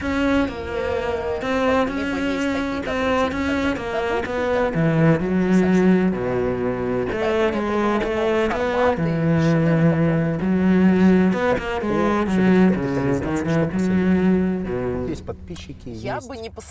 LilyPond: \new Staff \with { instrumentName = "cello" } { \time 4/4 \tempo 4 = 127 cis'4 ais2 c'4 | cis'2 c'4 cis'4 | ais4 b4 e4 fis4~ | fis4 b,2 a4 |
gis4 a4 b4 e4~ | e2 fis2 | b8 ais8 gis4 fis4 cis4 | dis8 e8 fis2 b,4 | }